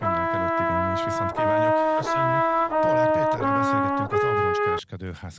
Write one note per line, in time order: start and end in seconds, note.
0.02 1.36 E4
1.36 2.04 D#4
2.05 2.70 E4
2.70 3.38 D#4
3.40 4.08 C#4
4.11 4.79 G#4